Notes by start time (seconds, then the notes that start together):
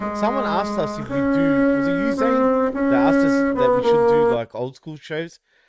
0.00 G#3
1.09 C#4
2.17 C4
2.73 C#4
3.54 B3
3.82 A#3